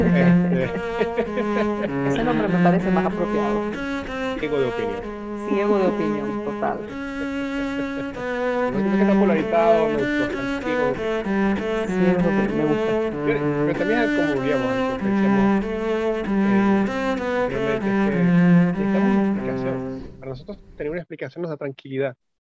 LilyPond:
\new Staff \with { instrumentName = "cello" } { \time 4/4 \tempo 4 = 96 f4 ais4 gis4 cis8 dis8 | f8 fis8 gis4 cis'8 c'8 ais4 | gis2. cis'4~ | cis'4 b4 g4 a4 |
d'8 cis'8 b8 a8 g8 a8 fis8 g8 | a4 d4 d'4 c'4 | g4 a4 g4 c'8 b8 | a8 g8 f4 g4 c4 | }